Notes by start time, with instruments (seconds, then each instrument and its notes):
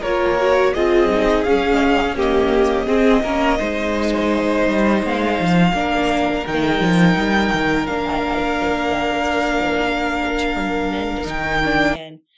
0.00 cello A#3, viola F4, violin A#4 C#5
0.38 viola F#4
0.74 cello C4, viola F4, violin G#4 D#5
1.10 viola D#4
1.43 cello C#4, viola C#4, violin F5
2.15 viola A#3, violin G4 D#5
2.86 viola C4, cello C4, violin G#4
3.22 cello A#3, viola C#4, violin A#4
3.58 cello G#3, viola D#4, violin C5
4.66 cello G3
5.03 cello G#3, violin F5
5.39 cello F3
5.72 cello A#3, viola D4, violin A#4
6.46 cello D#3, viola D#4, violin G5
6.79 cello F3
7.16 cello G3
7.53 cello D#3
7.86 cello A#3, viola D4, violin F5
11.24 cello D#3, viola D#4, violin G5
11.64 viola D4